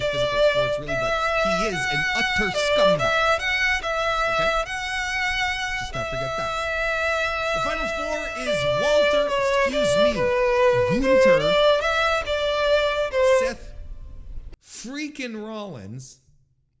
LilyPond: \new Staff \with { instrumentName = "violin" } { \time 4/4 \tempo 4 = 142 d''2 e''2 | fis''2 d''4 e''4 | fis''4 e''2 fis''4~ | fis''2 e''2~ |
e''1 | d''2 cis''4 d''4 | b'2 c''4 d''4 | e''4 d''2 c''4 | }